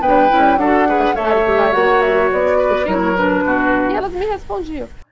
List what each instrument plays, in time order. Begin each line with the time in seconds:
0.00 bassoon B3, clarinet D4, oboe B4, flute G5
0.29 bassoon C#4, clarinet E4
0.57 bassoon D4, clarinet F#4, oboe A4, flute F#5
0.87 clarinet G#4, oboe B4
1.15 bassoon A3, clarinet A4, oboe C#5, flute E5
1.46 clarinet G4
1.71 bassoon A#3, clarinet F#4, flute F#5
2.01 flute E5
2.31 bassoon B3, flute D5
2.58 oboe B4
2.86 bassoon F#3, clarinet E4, oboe A#4, flute C#5
3.16 clarinet D4, flute B4
3.44 bassoon B2, oboe F#4